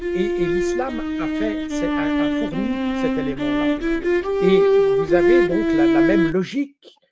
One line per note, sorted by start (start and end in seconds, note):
0.00 0.85 F4
0.87 1.69 D#4
1.69 2.52 D4
2.52 3.36 C4
3.38 3.80 D4
3.80 4.01 E4
4.03 4.23 F4
4.23 5.07 G4
5.07 5.50 F4
5.50 6.32 E4